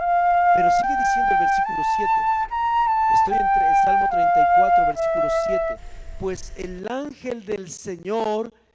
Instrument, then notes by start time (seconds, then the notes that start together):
flute
0.00 F5
0.82 G5
1.64 A5
2.50 A#5
2.87 A5
3.29 G5
4.11 F5
4.94 E5